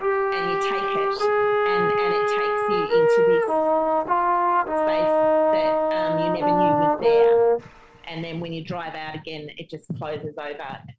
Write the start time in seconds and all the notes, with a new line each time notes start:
0.00 G4
1.19 G#4
2.89 A#4
3.47 D#4
4.08 F4
4.66 D#4
6.39 D4
7.01 A#3